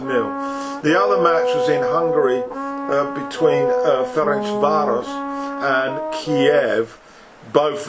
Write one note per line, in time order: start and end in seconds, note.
0.00 0.83 C#4
0.83 2.50 B3
2.52 3.34 C#4
3.34 4.17 B3
4.18 5.01 G#3
5.02 5.86 C#4
5.86 6.23 D#4
6.23 6.65 B3